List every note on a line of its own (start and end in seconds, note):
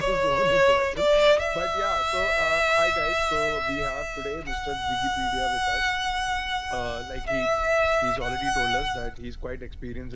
0.00 0.94 C#5
0.96 1.39 D5
1.39 4.44 E5
4.46 7.26 F#5
7.26 8.20 E5
8.20 9.14 F#5